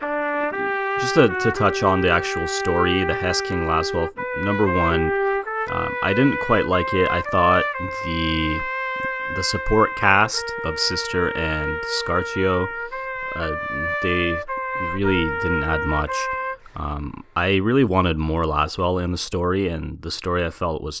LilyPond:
\new Staff \with { instrumentName = "trumpet" } { \time 4/4 \tempo 4 = 116 d'4 g'4. fis'8 g'4~ | g'1 | b'4 c''8 g'4 a'8 b'4~ | b'4 c''4 d''4 c''4~ |
c''1 | ais'1~ | ais'4 c''4 d''2 | c''4 ais'2 c''4 | }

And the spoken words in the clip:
just to, to touch on the actual story, the Hess King Lasswell. Number one, um, I didn't quite like it. I thought the the support cast of Sister and Scarchio, uh, they really didn't add much. Um, I really wanted more Lasswell in the story, and the story I felt was